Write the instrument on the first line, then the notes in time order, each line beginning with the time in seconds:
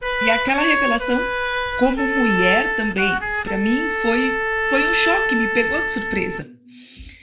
oboe
0.01 B4
0.52 C#5
0.99 B4
1.96 A4
2.96 F#4
3.20 G#4
3.46 A4